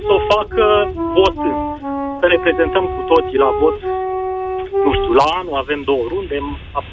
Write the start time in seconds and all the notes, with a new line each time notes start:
0.00 G#4
0.47 F#4
0.92 E4
1.33 D4
1.78 C#4
2.24 F#4
3.33 G#4
3.78 F#4
4.68 G4